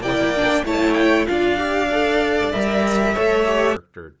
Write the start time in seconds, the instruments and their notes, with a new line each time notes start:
0.00 cello A#3, viola E4, violin D5 G5
0.35 viola D4
0.64 cello A3, viola E4, violin C#5 A5
0.93 violin G5
1.26 cello D4, viola F4, violin D5 F5
1.57 viola G4
1.91 viola A4
2.51 cello G3, viola A#4, violin E5
3.13 cello A3, viola A4, violin C#5
3.45 viola G4